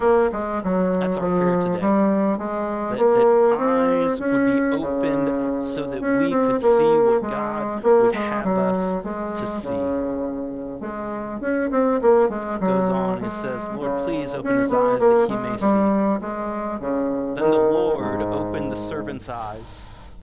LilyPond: \new Staff \with { instrumentName = "bassoon" } { \time 4/4 \tempo 4 = 100 ais8 gis8 fis4 f4 g4 | gis4 ais4 c'4 cis'4 | cis2 cis'8 c'8 ais4 | gis4 ais8 gis8 fis4 gis4 |
cis2 gis4 cis'8 c'8 | ais8 gis8 fis4 gis4 cis4 | cis'8 b8 ais8 gis8 g4 gis4 | cis4 dis4 gis,2 | }